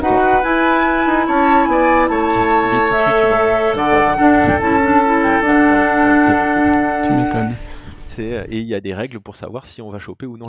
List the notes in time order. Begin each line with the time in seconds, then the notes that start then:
0.00 D#4 F#4 B4 F#5
0.42 E4 G#5
1.06 D#4
1.26 C#4 C#5 A5
1.64 B3 G#5
1.71 D5
2.08 A3 C#5 A5
2.91 A4 E5
3.74 D3 D5 F#5
4.16 D4 A4
4.47 G5
4.59 C#4 E4 A5
4.82 D4
5.05 E4
5.22 G5
5.40 D4 F#5